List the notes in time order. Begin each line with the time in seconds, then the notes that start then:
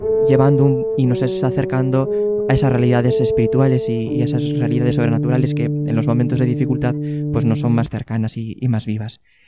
0.00 A3
1.02 F#3
2.00 G#3
3.04 A3
4.07 D3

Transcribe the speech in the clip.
llevando y nos está acercando a esas realidades espirituales y, a esas realidades sobrenaturales que en los momentos de dificultad pues nos son más cercanas y, y más vivas.